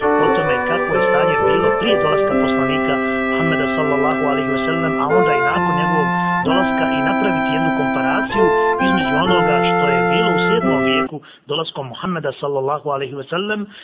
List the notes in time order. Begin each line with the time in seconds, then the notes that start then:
0.00 D4 F#4 A4 D5
0.26 C#4
0.43 B4
0.49 B3
0.68 G4
0.90 F#3 A4 C5
1.40 G3 B4
1.60 A3 C5
1.84 B3 G4 D5
2.04 G3
2.30 C4 E5
2.54 C5
5.07 A3 F4 F5
5.52 F3 A5
6.44 C4 E4 G5
8.29 F4 A5
8.35 A3
8.78 C4 G5
9.02 E4
9.25 F3 A4 F5
10.59 C4 G4 E5